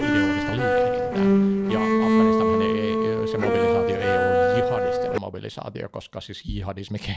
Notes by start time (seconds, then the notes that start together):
0.00 D4
0.57 B3
1.12 G3
1.69 A3
3.44 A#3
4.00 B3